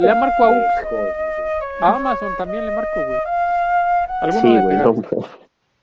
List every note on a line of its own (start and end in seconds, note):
0.00 0.81 F5
0.81 1.60 D#5
1.60 2.41 C#5
2.45 3.25 D#5
3.25 4.06 F5
4.06 4.86 F#5